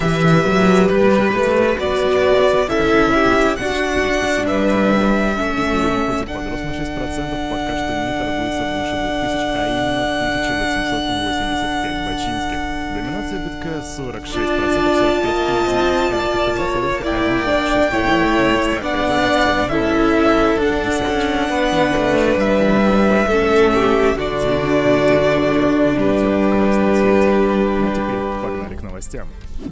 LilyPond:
<<
  \new Staff \with { instrumentName = "violin" } { \time 4/4 \tempo 4 = 67 e''4 b'4 d''4 e''4 | fis''4 e''2 fis''4~ | fis''1~ | fis''1 |
a''2. g''4~ | g''4 fis''4 e''4 fis''4~ | fis''4 e''2 d''4~ | d''4 b'2. | }
  \new Staff \with { instrumentName = "violin" } { \time 4/4 b'2. a'8 g'8 | fis'4 b'4 a'2~ | a'1~ | a'1 |
d''4 dis''4 d''8 cis''8 d''4 | cis''4 d''4 a'2 | b'2 a'8 g'8 fis'4~ | fis'4 g'2. | }
  \new Staff \with { instrumentName = "viola" } { \time 4/4 g'2 fis'4 e'4 | d'2 cis'4 d'4~ | d'1~ | d'1 |
f'2. e'8 d'8 | e'4 d'4 e'4 d'4~ | d'2 cis'4 d'4~ | d'1 | }
  \new Staff \with { instrumentName = "cello" } { \time 4/4 e8 fis8 g8 a8 b4 cis'4 | d'4 g4 a4 d4~ | d1~ | d1 |
d'4 ais8 c'8 ais2 | a4 b4 cis'4 d'8 cis'8 | b8 a8 g4 a4 d4~ | d4 g2. | }
>>